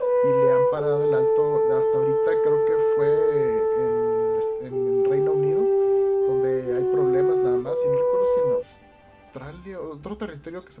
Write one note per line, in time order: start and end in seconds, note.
0.00 0.74 B4
0.76 4.69 A4
4.71 6.64 G4
6.64 7.63 F#4
7.65 8.63 B4